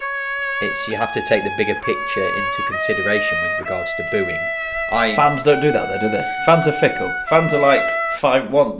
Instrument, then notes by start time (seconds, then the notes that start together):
trumpet
0.00 C#5
0.90 G#5
1.82 C#5
2.70 D#5
3.64 E5
5.47 F#5
7.26 E5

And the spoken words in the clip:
it's you have to take the bigger picture into consideration with regards to booing. I Fans don't do that, though, do they? Fans are fickle. Fans are like five one.